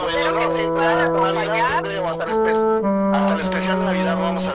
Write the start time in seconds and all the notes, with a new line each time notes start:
0.00 E3
2.26 A3
2.81 G3
3.41 F#3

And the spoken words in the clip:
bueno, no, sí, puedan hasta Navidad, yo creo, hasta hasta el especial de Navidad vamos a